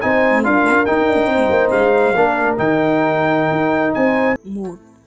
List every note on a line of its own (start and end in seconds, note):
0.00 0.44 C4
0.00 0.43 D#4
0.00 0.45 C5
0.00 0.43 G#5
0.43 0.87 D4
0.43 0.86 F4
0.43 1.30 A#4
0.43 0.85 F5
0.85 2.14 D#4
0.85 1.07 D#4
0.85 1.70 G5
1.07 1.25 D4
1.25 1.47 C4
1.25 2.15 C5
1.49 1.71 A#3
1.70 2.13 G#3
1.70 2.55 F5
2.13 2.56 A#3
2.13 2.57 D4
2.13 3.96 A#4
2.57 3.51 D#3
2.57 4.36 D#4
2.57 3.94 G5
3.51 3.93 D#4
3.94 4.36 C4
3.94 4.36 C5
3.94 4.36 G#5